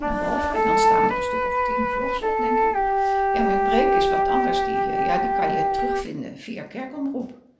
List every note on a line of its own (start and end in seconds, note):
0.01 0.54 D4
0.54 1.09 A4
1.09 2.19 B4
2.21 2.74 A4
2.74 6.04 G4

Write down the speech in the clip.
naar boven. En dan staan er een stuk of tien vlogs op, denk ik. Ja, mijn preek is wat anders. Die, ja, die kan je terugvinden via kerkomroep.